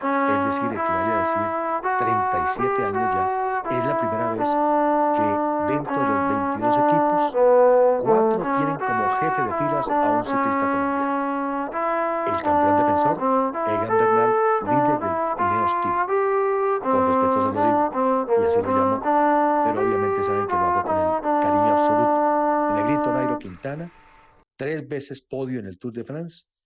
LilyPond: \new Staff \with { instrumentName = "trombone" } { \time 4/4 \tempo 4 = 82 cis'4 e'4. fis'4 g'8 | fis'4 e'4 d'2 | cis'4 d'4 b4 a8 cis'8 | fis'4 e'8 d'8 cis'2 |
e'4 d'4 c'8 e'8 a'4 | d'8 e'8 f'4 g'4 c'4 | d'8 c'8 ais8 c'8 d'4 g'4 | f'8 dis'8 d'2. | }